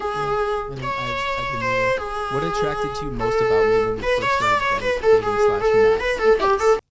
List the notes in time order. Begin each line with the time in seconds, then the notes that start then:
0.00 G#4
0.82 C#5
1.61 C5
1.97 G#4
3.19 A4
4.02 B4
4.22 C#5
4.41 D5
4.59 C#5
4.80 B4
5.02 A4
5.21 G#4
5.60 A4
5.99 B4
6.19 A4
6.40 G4
6.59 A4